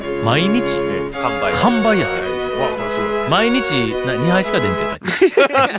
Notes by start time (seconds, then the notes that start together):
0.00 C#3 G#3 F4 C#5
1.12 C#4 G#4 C#5 F5
1.39 B3
1.66 A#3 F#4 F#5
2.21 B3 B4 D#5
2.50 A3
2.75 G#3 G#4 E5
3.32 A#3 F#4 C#5 F#5
3.88 B3 B4 D#5
4.43 G#3 G#4 E5